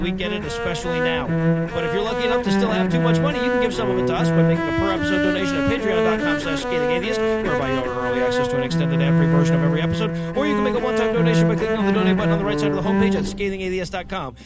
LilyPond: \new Staff \with { instrumentName = "cello" } { \time 4/4 \tempo 4 = 145 fis8 gis8 ais4 b4 e4 | ais4 b4 g8 fis8 e4 | b4 b,4 e4 e'4 | d'4 cis'4 a4 d'8 cis'8 |
b4 a4 b8 c'8 b4~ | b4 e2.~ | e4 gis4 a4 e4 | a8 g8 fis8 e8 d4 g4 | }